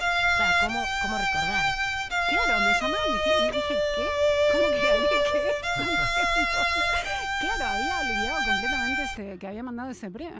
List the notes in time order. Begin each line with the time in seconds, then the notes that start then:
0.00 F5
0.68 G5
2.10 F5
2.80 D#5
3.52 D5
5.62 F5
7.04 G5